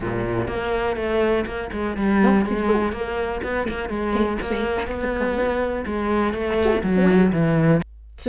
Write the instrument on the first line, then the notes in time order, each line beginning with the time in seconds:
cello
0.00 A#2
0.47 A#3
0.96 A3
1.46 A#3
1.72 G#3
1.96 G3
2.45 G#3
2.92 A#3
3.43 B3
3.68 A#3
3.89 G#3
4.41 A#3
4.87 B3
5.86 G#3
6.33 A3
6.83 F#3
7.32 E3